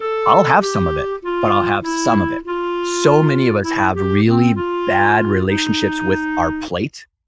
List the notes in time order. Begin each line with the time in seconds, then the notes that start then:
0.00 A4
0.59 G4
1.22 F4
1.80 E4
2.45 F4
3.61 E4
3.93 G4
4.25 C4
4.54 F4
5.47 D#4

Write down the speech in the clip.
I'll have some of it, but I'll have some of it. So many of us have really bad relationships with our plate